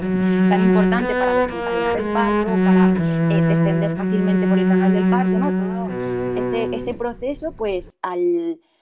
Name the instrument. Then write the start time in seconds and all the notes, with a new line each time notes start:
cello
0.00 F#3
1.01 B3
1.48 A#3
1.99 G#3
2.46 F#3
2.98 E3
3.95 F#3
5.88 B2